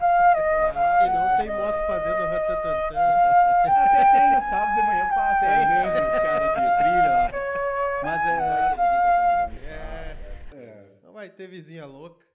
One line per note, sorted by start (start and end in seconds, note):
0.00 0.34 F5
0.34 0.71 D#5
0.75 1.05 F5
1.05 1.42 F#5
1.45 2.92 D#5
2.93 3.66 F5
3.66 4.39 G5
4.39 5.11 G#5
5.11 5.83 G5
5.83 6.55 D#5
6.55 7.28 F5
7.31 8.03 C#5
8.03 8.38 G#5
8.38 8.75 F#5
8.76 9.49 F5